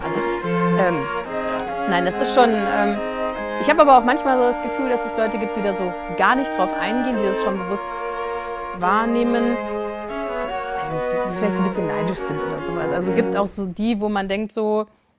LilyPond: <<
  \new Staff \with { instrumentName = "flute" } { \time 4/4 \tempo 4 = 143 ais'4 c''4 cis''4 dis''8. fis''16 | f''4 fis''4 f''4 dis''4 | gis''4 f''2.~ | f''2. g''4~ |
g''4 c''4 cis''2~ | cis''4 dis''2. | e''4 fis''4 dis''4 cis''4 | b'4 ais'4 gis'4 fis'4 | }
  \new Staff \with { instrumentName = "violin" } { \time 4/4 f'4 a'4 ais'4 gis'4~ | gis'1 | c''4 ais'2.~ | ais'1~ |
ais'4 a'4 ais'2~ | ais'4 c''2. | cis''2 b'4 ais'4 | gis'4 fis'4 f'4 cis'4 | }
  \new Staff \with { instrumentName = "trombone" } { \time 4/4 cis'4 f'2 dis'4 | cis'4 gis4 cis'4 dis'4~ | dis'4 d'2.~ | d'2. dis'4~ |
dis'2 f'2~ | f'4 gis'2.~ | gis'4 fis'2~ fis'8 f'8 | dis'4 cis'4. b8 ais4 | }
  \new Staff \with { instrumentName = "cello" } { \time 4/4 ais4 f4 ais4 c'4 | cis'4 c'4 cis'4 c'4 | gis4 ais2.~ | ais2. dis'4 |
d'4 c'4 ais2~ | ais4 gis2. | cis'8 b8 ais4 b4 fis4 | gis4 ais8 b8 cis'8 cis8 fis4 | }
>>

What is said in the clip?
Also ähm, ja. nein, das ist schon. Ähm, ich habe aber auch manchmal so das Gefühl, dass es Leute gibt, die da so gar nicht drauf eingehen, die das schon bewusst wahrnehmen, weiß ich nicht, die, die vielleicht ein bisschen neidisch sind oder sowas. Also mhm. gibt auch so die, wo man denkt so,